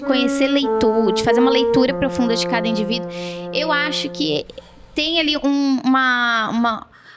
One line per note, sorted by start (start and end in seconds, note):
0.00 0.61 C#4
0.61 1.25 A3
1.25 1.86 A#3
1.86 4.41 F3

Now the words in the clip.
conhecer leitura, de fazer uma leitura profunda de cada indivíduo, eu acho que tem ali um, uma, uma,